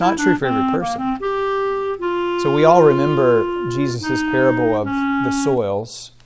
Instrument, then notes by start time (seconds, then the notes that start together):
clarinet
0.00 E4
0.17 D4
0.41 C4
0.79 A#3
0.97 C4
1.20 G4
1.98 F4
4.00 D#4
4.81 C#4